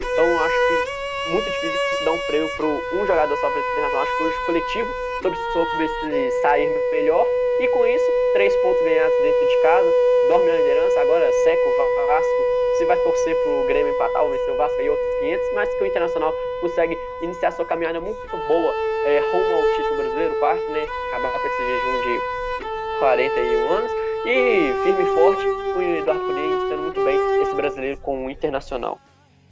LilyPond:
\new Staff \with { instrumentName = "violin" } { \time 4/4 \tempo 4 = 69 b'4 cis''2 b'4~ | b'2 ais'4 b'4~ | b'1~ | b'1~ |
b'1~ | b'4 a'2. | b'2 a'2 | g'2 fis'4 g'4 | }